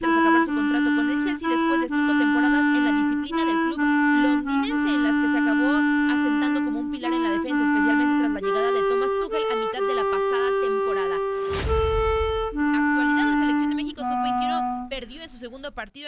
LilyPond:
\new Staff \with { instrumentName = "clarinet" } { \time 4/4 \tempo 4 = 129 e'4 d'2 e'4 | d'2. e'4 | d'4. cis'8 d'2~ | d'2. e'4 |
d'2 g'2 | a'4 g'2.~ | g'4 a'2 d'4~ | d'2 b2 | }